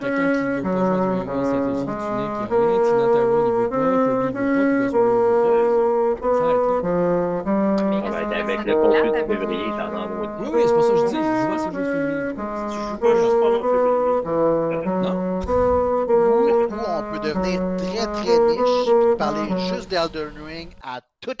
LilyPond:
\new Staff \with { instrumentName = "bassoon" } { \time 4/4 \tempo 4 = 97 cis'4 fis4 cis4 gis4 | ais2 c'4 cis'4 | ais2 b4 f4 | g4 gis4 dis4 gis4~ |
gis4 ais4 dis'4 cis'4 | gis4 ais4 b4 e4 | fis4 b4 ais4 gis4 | fis4 gis8 ais8 b8 ais8 gis8 fis8 | }